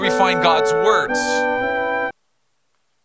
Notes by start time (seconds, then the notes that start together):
0.00 B3 A4 C#5 F#5
0.54 A3
1.07 B3 D4 B4 G5
1.59 C#4 E4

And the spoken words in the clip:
we find God's words?